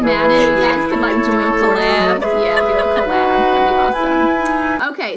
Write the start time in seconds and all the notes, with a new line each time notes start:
0.00 E3 E4 G#4 B4
0.89 A3 A4 C#5
1.75 F#4 D#5
1.98 F#3
2.19 G#3 G#4 B4 E5
3.05 D#4 F#4 F#5
3.92 E4 G#5
4.37 D#4